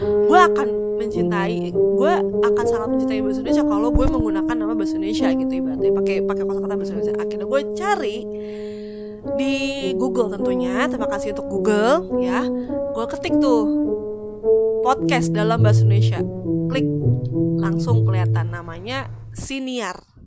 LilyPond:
\new Staff \with { instrumentName = "tuba" } { \time 4/4 \tempo 4 = 104 gis2 f4 g4 | gis8 ais8 c'4 d'4 dis'4~ | dis'4 c'4 g2 | gis1 |
cis'4 fis4 b4 cis'4 | fis4 b4 cis'4 d'4 | gis4 a4 e4 a,4 | fis8 e8 d8 b,8 e4 a,4 | }